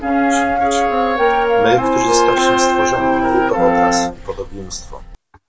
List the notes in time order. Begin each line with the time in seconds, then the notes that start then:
0.00 C#4 G#4 F5
0.59 G#4 C#5
0.89 C4
1.16 A#3 A#4 G5
1.48 F5
1.75 C4 E4 C5 G#5
2.05 A#3 F4
2.34 C4 G5
2.94 C3 E4
3.22 A#4
3.51 F3 C4 A4 F5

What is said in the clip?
powinniśmy być. My, którzy zostaliśmy stworzeni na Jego obraz i podobieństwo.